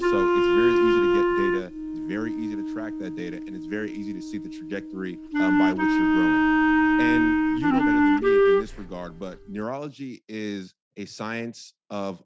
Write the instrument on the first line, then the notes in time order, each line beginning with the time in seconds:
clarinet
0.00 F4
1.62 D#4
5.32 D4
5.76 D#4
7.60 D4
7.70 C4
7.78 D4
8.21 G4